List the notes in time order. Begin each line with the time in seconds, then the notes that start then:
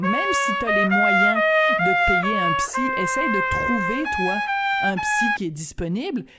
0.02 C#5
0.66 D#5
0.90 F5
1.34 D#5
1.78 F5
2.23 C#5
2.73 C5
4.04 G#5
4.47 G5
4.96 G#5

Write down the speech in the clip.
Même si tu as les moyens de te payer un psy, essaye de trouver, toi, un psy qui est disponible.